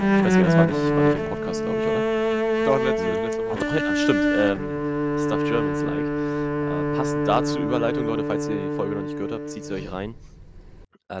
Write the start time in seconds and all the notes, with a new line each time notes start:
0.00 G3
0.23 F#3
0.44 E3
0.70 D3
1.16 A3
3.58 D4
4.57 D3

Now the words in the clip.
Ich weiß gar nicht, das war nicht, war nicht im Podcast, glaube ich, oder? Doch, letzte, Mhm. letzte Woche. doch, ja, stimmt. Ähm, Ja. Stuff Germans like. Äh, passend dazu Überleitung, Leute, falls ihr die Folge noch nicht gehört habt, zieht sie euch rein. Äh,